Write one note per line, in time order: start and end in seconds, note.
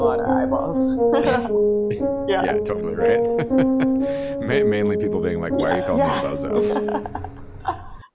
0.00 0.25 A#3
0.25 0.50 C4
0.50 0.72 C#4
0.72 0.97 C4
0.97 1.47 A#3
1.47 1.97 G#3
1.99 2.48 C#4
2.48 2.98 G#3
2.99 3.49 A#3
3.49 3.99 C4
3.99 4.49 C#4
4.49 5.49 G#3
5.49 6.48 C#4
6.48 6.98 G#3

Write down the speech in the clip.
lot of eyeballs. yeah, yeah, totally right. Mainly people being like, "Why yeah, are you calling yeah. me a bozo?"